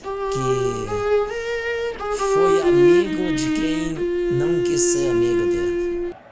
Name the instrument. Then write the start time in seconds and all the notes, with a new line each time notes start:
viola
0.03 G4
0.87 G#4
1.30 A#4
1.99 G#4
2.18 G4
2.62 F4
3.04 D#4
3.96 F4